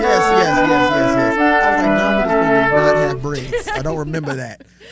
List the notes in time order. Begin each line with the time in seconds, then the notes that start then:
0.00 B3 A4 C#5 F#5
0.21 A3
0.44 B3 D4 B4 G5
0.68 F#5
0.89 C#4 E4 E5
1.16 A4
1.35 D4 F#5
1.80 G3 B4 E5
2.01 C#4
2.16 B3
2.23 A3 C#4 A4
2.69 D3 F#4 D5